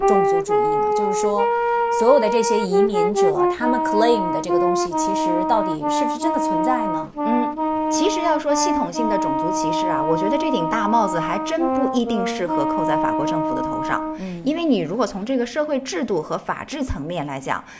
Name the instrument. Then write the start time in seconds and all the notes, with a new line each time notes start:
saxophone
0.00 G4
0.46 G#4
1.34 A#4
2.67 G4
2.91 G#4
3.11 G4
3.32 F4
3.58 D#4
4.44 F4
4.88 D#4
5.77 D4
6.18 D#4
7.13 D4
7.54 D#4
8.44 D4
8.91 D#4
11.55 C4
12.01 A#3
12.44 D#4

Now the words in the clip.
种族主义呢？就是说，所有的这些移民者，他们 claim 的这个东西，其实到底是不是真的存在呢？嗯。其实要说系统性的种族歧视啊，我觉得这顶大帽子还真不一定适合扣在法国政府的头上。嗯，因为你如果从这个社会制度和法治层面来讲，